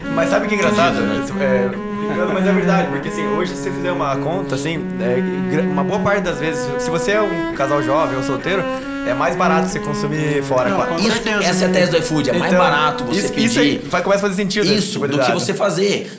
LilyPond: \new Staff \with { instrumentName = "cello" } { \time 4/4 \tempo 4 = 139 cis'4 gis4 cis'4 g4 | gis4. fis8 f8 cis8 gis4 | cis2. fis4~ | fis2~ fis8 b4.~ |
b8 e'4 dis'4 cis'4 c'8~ | c'8 cis'4 fis4 gis4 cis8~ | cis8 cis'8 b8 ais8 gis8 fis4 b8~ | b1 | }